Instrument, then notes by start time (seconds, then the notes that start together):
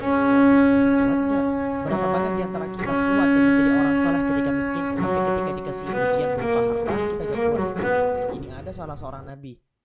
double bass
0.00 C#4
1.88 F#3
2.85 C#4
4.98 F#3
5.92 B3
6.40 A#3
6.88 G#3
7.34 A#3
7.56 F#3
7.82 B3